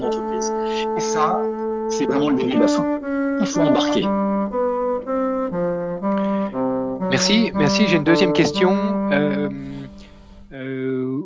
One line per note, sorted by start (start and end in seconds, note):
0.00 2.50 A3
2.50 3.00 D4
3.00 3.50 C#4
3.53 4.00 D4
4.00 4.50 G3
4.50 5.00 B3
5.05 5.50 C4
5.50 6.00 F3
6.00 6.50 G3
6.51 6.99 C3
6.99 7.49 F#3
7.53 8.03 G3
8.03 8.53 D3
8.53 9.53 G3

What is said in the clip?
entreprise. Et ça, c'est vraiment le début de la fin. Il faut embarquer. Merci, merci. J'ai une deuxième question. Euh, euh,